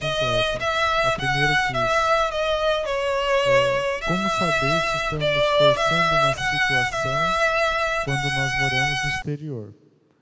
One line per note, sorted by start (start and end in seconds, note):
0.01 0.58 D#5
0.60 1.17 E5
1.18 1.73 F#5
1.73 2.30 E5
2.30 2.85 D#5
2.85 4.01 C#5
4.01 5.16 E5
5.20 5.76 D5
5.76 6.34 E5
6.37 6.91 F#5
6.91 8.07 E5
8.07 9.22 F#5